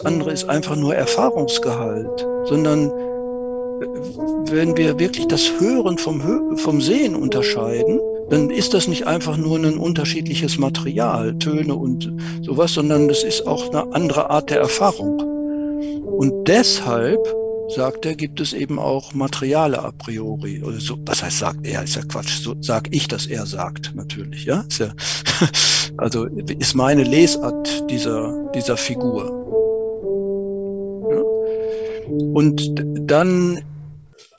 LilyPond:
\new Staff \with { instrumentName = "tuba" } { \time 4/4 \tempo 4 = 58 fis4 ais4 b2 | dis'8 b8 e'4 dis'4 gis8 a8 | b4 e2.~ | e8 a8 b8 cis'8 a8 d'4 g8~ |
g8 a4 d2~ d8~ | d1~ | d2 d'4. cis'8 | b8 a8 g4 a4 d4 | }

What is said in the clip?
andere ist einfach nur Erfahrungsgehalt, sondern äh, wenn wir wirklich das Hören vom, vom Sehen unterscheiden, dann ist das nicht einfach nur ein unterschiedliches Material, Töne und sowas, sondern das ist auch eine andere Art der Erfahrung. Und deshalb sagt er, gibt es eben auch Materiale a priori. Also, was heißt sagt er? Ist ja Quatsch. So sag ich, dass er sagt, natürlich. Ja, ist ja also ist meine Lesart dieser dieser Figur. Ja? Und dann